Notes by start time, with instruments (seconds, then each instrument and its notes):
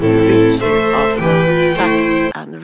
0.00 double bass A2, viola C4 E4, violin A4
0.59 double bass A3, viola A4 C5, violin E5
1.16 double bass E3, viola G4 B4, violin G5
1.47 viola F4
1.75 double bass A3, viola E4 C5